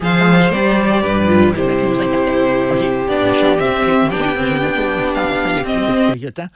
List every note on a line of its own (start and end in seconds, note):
0.00 0.52 F3
0.00 0.51 G#4
0.00 1.02 C5
0.00 0.51 F5
0.51 1.02 G3
0.51 1.27 G4
0.51 1.54 D5
1.02 1.54 G2
1.02 1.53 B4
1.27 1.53 F4
1.54 3.07 C3
1.54 3.08 E4
1.54 6.14 G4
1.54 3.08 C5
3.07 3.58 B3
3.07 3.58 D4
3.07 3.59 D5
3.58 4.09 C4
3.58 4.10 C4
3.58 4.10 E5
4.10 5.63 B3
4.10 4.35 D4
4.10 5.13 G5
4.35 4.60 C4
4.60 5.63 D4
5.14 5.65 F5
5.63 6.14 C4
5.63 6.14 D#5